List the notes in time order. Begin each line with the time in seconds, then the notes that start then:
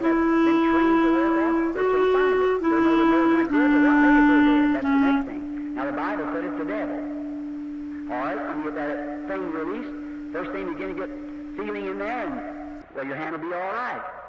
0.00 E4
1.74 F#4
2.60 E4
3.49 D4
4.79 C#4
5.23 D4